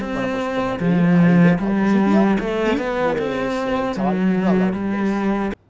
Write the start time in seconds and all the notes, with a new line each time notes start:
0.00 C4
0.79 F3
1.58 G3
2.39 A3
2.77 B3
3.18 C4
3.95 F#3
4.73 G3